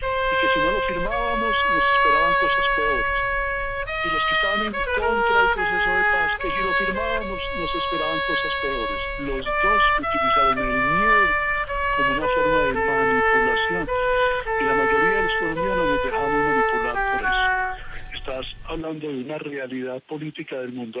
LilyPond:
\new Staff \with { instrumentName = "oboe" } { \time 4/4 \tempo 4 = 108 c''2 cis''2~ | cis''2. dis''4~ | dis''8 cis''16 b'16 ais'4 gis'4. cis''8~ | cis''8 c''8 cis''2.~ |
cis''4 d''4 e''4 d''4~ | d''4 cis''4 b'4 a'4~ | a'4 b'4 a'2 | b'4 a'4. g'8 fis'4 | }